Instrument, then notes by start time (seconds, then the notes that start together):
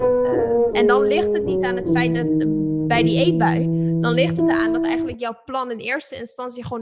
tuba
0.00 B3
0.37 A#3
0.72 G#3
1.46 F#3
1.86 E3
2.20 D#3
2.94 E3
4.37 E4